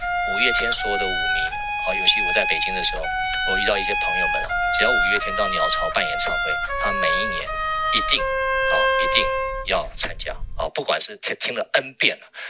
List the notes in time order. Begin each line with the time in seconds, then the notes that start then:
0.00 F5
0.77 F#5
1.51 G#5
3.03 F#5
3.73 G#5
4.48 F5
5.20 D#5
5.98 F5
6.68 C#5
7.46 D#5
8.17 C5